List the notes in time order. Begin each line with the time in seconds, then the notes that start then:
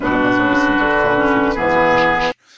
0.00 B2 D4 F#4 B4
0.37 C#3
0.77 D3
1.15 C#4
1.55 E3 B3 G#4